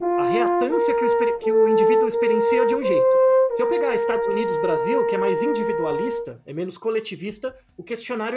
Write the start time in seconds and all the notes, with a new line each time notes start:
0.00 F4
0.69 A#4
1.42 A4
2.10 A#4
2.81 C5
3.49 A#4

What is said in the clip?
a reatância que o, que o indivíduo experiencia de um jeito. Se eu pegar Estados Unidos, Brasil, que é mais individualista, é menos coletivista, o questionário